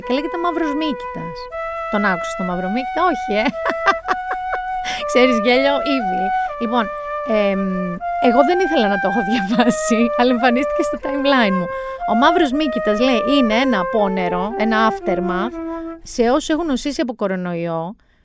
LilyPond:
\new Staff \with { instrumentName = "flute" } { \time 4/4 \tempo 4 = 120 b'2. e''4~ | e''4 fis''2 e''4 | fis''2 d''4 e''4 | fis''4 d''2. |
f''4 g''2 dis''4 | d''8 dis''16 f''16 d''4 c''2 | f''4 dis''4 d''4 c''4 | a'4 g'4 f'4 e'4 | }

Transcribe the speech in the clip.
Και λέγεται μαύρος μύκητας. Τον άκουσα το μαύρο μύκητα, όχι ε. Ξέρεις γέλιο, evil. Λοιπόν, εγώ δεν ήθελα να το έχω διαβάσει, αλλά εμφανίστηκε στο timeline μου. Ο μαύρος μύκητας λέει είναι ένα απόνερο, ένα aftermath, σε όσους έχουν νοσήσει από κορονοϊό,